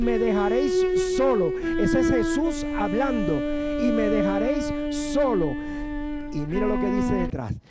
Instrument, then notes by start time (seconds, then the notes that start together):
viola
0.01 F#4
1.62 E4
2.43 D4
6.53 B3